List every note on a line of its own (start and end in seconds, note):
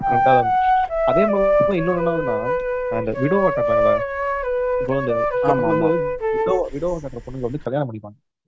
0.00 0.41 G5
0.41 0.86 F#5
0.89 1.28 E5
1.28 1.72 D5
1.76 1.97 C#5
1.97 3.08 B4
3.13 3.56 C#5
3.56 3.99 D5
3.99 4.43 C#5
4.43 4.87 B4
4.89 5.08 C#5
5.08 5.30 D5
5.30 6.19 B4
6.20 6.64 A4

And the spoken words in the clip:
ரெண்டாவது. அதே மாதிரிதான் இன்னொன்னு என்னதுன்னா அந்த விடோவா காட்டுறாங்களே? இப்போ இந்த வந்து விடோ விடோவா காட்டுற பொண்ணுங்க வந்து கல்யாணம் பண்ணிப்பாங்க.